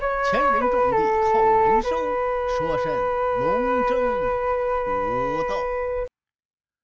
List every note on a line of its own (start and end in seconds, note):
0.00 0.61 C#5
0.61 0.91 B4
0.91 1.82 A4
1.83 6.07 B4